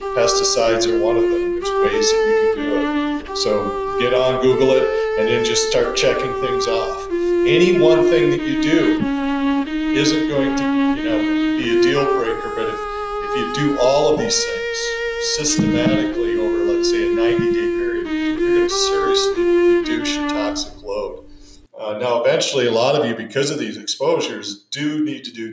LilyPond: \new Staff \with { instrumentName = "viola" } { \time 4/4 \tempo 4 = 93 g'4 f'4. g'8 a'4 | d'4 g'2 a'4~ | a'4 g'2 f'4~ | f'4 dis'4 cis'4 dis'4 |
cis'4 dis'4 f'8 g'8 gis'4~ | gis'2 ais'2 | dis'4 f'2. | dis'8 f'8 g'4 f'8. dis'16 d'4 | }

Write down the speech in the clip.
Pesticides are one of them, and there's ways that you can do it. So get on, Google it, and then just start checking things off. Any one thing that you do isn't going to, you know, be a deal breaker, but if if you do all of these things systematically over, like say, a 90 day period, you're going to seriously reduce your toxic load. Uh, now, eventually, a lot of you, because of these exposures, do need to do